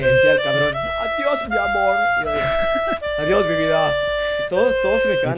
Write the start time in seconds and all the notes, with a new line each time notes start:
0.01 C5
0.38 D5
0.73 E5
1.49 F5
2.24 E5
3.00 D5
4.52 C5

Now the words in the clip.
decía el cabrón, adiós mi amor. Y yo de, adiós mi vida. Y todos, todos se me quedaban